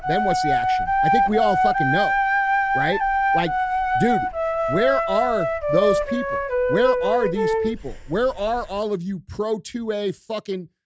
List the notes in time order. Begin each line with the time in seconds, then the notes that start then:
0.00 F#5
0.86 G5
1.31 F#5
1.73 G5
2.91 A5
2.99 G5
3.44 F#5
4.32 E5
5.61 D5
6.05 C#5
6.49 B4
7.34 A4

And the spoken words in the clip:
Then what's the action? I think we all fucking know, right? Like, dude, where are those people? Where are these people? Where are all of you pro 2A fucking